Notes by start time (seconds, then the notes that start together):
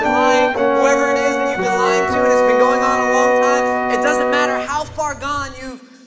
0.00 B3 D4 B4 G5
0.54 A#3 C#4 C#5 F#5
1.56 F#3 F#4 A#4
1.84 E5
2.08 B3 B4 D#5